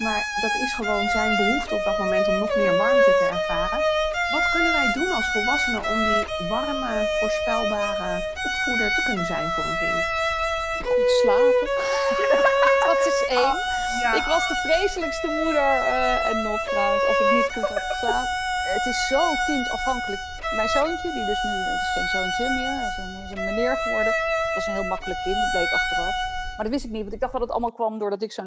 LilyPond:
\new Staff \with { instrumentName = "violin" } { \time 4/4 \tempo 4 = 72 gis''4 f''4 dis''4 cis''4 | dis''4 f''4 fis''4 e''8 dis''8~ | dis''2 fis''4 e''4~ | e''4 b'4 cis''2 |
fis''2 e''2 | cis''4 fis''2.~ | fis''8 e''8 fis''2. | e''2 fis''2 | }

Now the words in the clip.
Maar dat is gewoon zijn behoefte op dat moment om nog meer warmte te ervaren. Wat kunnen wij doen als volwassenen om die warme, voorspelbare opvoeder te kunnen zijn voor een kind? Goed slapen. dat is één. Oh, ja. Ik was de vreselijkste moeder eh, en nog trouwens, als ik niet goed had geslapen. Het is zo kindafhankelijk. Mijn zoontje, die dus nu, het is geen zoontje meer, dat is een, dat is een meneer geworden. Het was een heel makkelijk kind, bleek achteraf. Maar dat wist ik niet, want ik dacht dat het allemaal kwam doordat ik zo'n